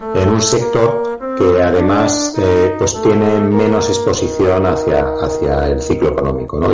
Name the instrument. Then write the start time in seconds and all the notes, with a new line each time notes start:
bassoon
0.00 A3
0.59 A#3
1.19 C4
1.76 D4
2.33 D#4
2.93 A3
3.51 A#3
4.15 D#3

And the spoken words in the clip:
en un sector que además eh, pues tiene menos exposición hacia, hacia el ciclo económico, ¿no?